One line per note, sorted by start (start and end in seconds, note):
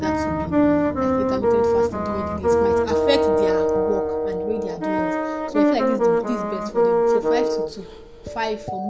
0.00 0.48 D#4
0.50 0.94 D4
0.94 1.41 C4
1.41 1.89 A#3
1.91 2.39 G#3
2.42 2.86 A#3
2.86 4.78 D#3
4.80 5.52 D#4
5.53 5.77 D4
5.78 5.98 C4
5.98 6.22 A#3
6.22 6.70 G#3
6.74 7.21 A#3
7.21 7.69 D#3